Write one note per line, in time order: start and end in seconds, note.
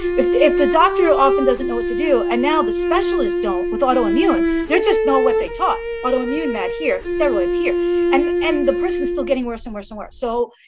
0.00 0.78 F4
0.78 1.55 G4
1.59 3.89 F4
3.89 4.67 E4
4.68 5.45 A4
5.45 7.01 A#4
7.03 9.37 F4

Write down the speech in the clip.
if the, if the doctor often doesn't know what to do, and now the specialists don't with autoimmune, they just know what they taught. Autoimmune med here, steroids here, and and the person's still getting worse and worse and worse. So